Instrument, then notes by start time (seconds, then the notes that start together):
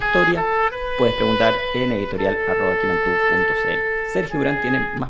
oboe
0.00 G#4
0.35 A4
0.71 B4
2.17 A4
4.29 G#4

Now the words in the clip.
Historia. Puedes preguntar en editorial.quimantú.cl. Sergio Durán tiene más